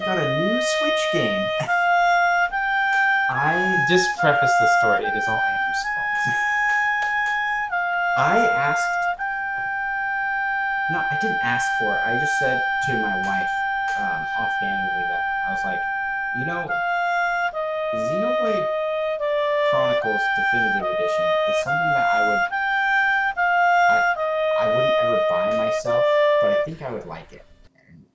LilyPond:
\new Staff \with { instrumentName = "clarinet" } { \time 4/4 \tempo 4 = 72 dis''2 f''4 g''4 | gis''4 f''4 g''4 gis''4~ | gis''4~ gis''16 f''4.~ f''16 g''4~ | g''1~ |
g''1 | f''4 dis''2 d''4 | g''4 dis''4 f''4 g''4 | f''4 dis''2 d''4 | }